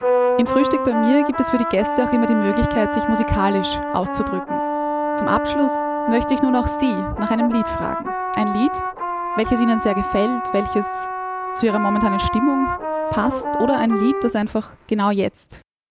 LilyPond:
\new Staff \with { instrumentName = "trombone" } { \time 4/4 \tempo 4 = 134 b4 c'4 d'4 e'4 | d'1~ | d'4 cis'4 d'2~ | d'1 |
e'8 d'16 e'4~ e'16 fis'2 | f'4 fis'2.~ | fis'2 f'2~ | f'8 dis'4 d'16 c'16 d'4 g'4 | }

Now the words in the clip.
In Frühstück bei mir gibt es für die Gäste auch immer die Möglichkeit, sich musikalisch auszudrücken. Zum Abschluss möchte ich nun auch Sie nach einem Lied fragen. Ein Lied, welches Ihnen sehr gefällt, welches zu Ihrer momentanen Stimmung passt oder ein Lied, das einfach genau jetzt